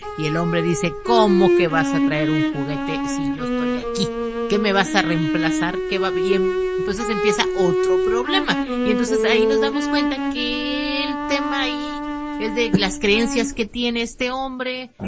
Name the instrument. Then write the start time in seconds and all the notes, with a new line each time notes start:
viola
0.02 G#4
1.05 F#4
1.25 F4
1.69 C#4
2.12 D#4
2.52 C#4
3.38 B3
3.81 A#3
4.85 D#4
5.69 F#4
6.98 G#4
7.39 F#4
8.25 D4
8.47 C#4
8.66 B3
9.07 A3
9.73 D4
10.14 C#4
10.35 D4
13.09 C#4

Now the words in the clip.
y el hombre dice, ¿cómo que vas a traer un juguete si yo estoy aquí? ¿Qué me vas a reemplazar? ¿Qué va? Y entonces empieza otro problema. Y entonces ahí nos damos cuenta que el tema ahí es de las creencias que tiene este hombre,